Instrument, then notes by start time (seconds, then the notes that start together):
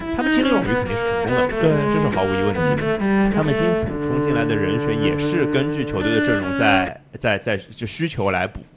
cello
0.00 E4
0.21 D#4
0.42 C#4
0.65 B3
0.86 A#3
1.28 B3
1.50 A3
1.70 G#3
2.14 A#3
2.55 B3
2.80 A3
2.99 G3
3.32 G#3
3.44 A3
3.87 D3
6.00 D4
6.42 C#4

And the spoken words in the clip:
他们清理冗余肯定是成功的，我觉得这是毫无疑问的事情。他们新补充进来的人选也是根据球队的阵容在在在就需求来补。